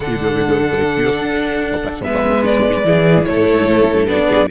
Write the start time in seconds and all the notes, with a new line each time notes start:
0.00 D3 D4 A4 F#5
1.20 D4
2.02 G#3 B3 B4 E5
2.45 D5
2.84 E3 E4 G#4
3.24 A3 A4 C#5
4.07 B3 D4 D5
4.27 G#4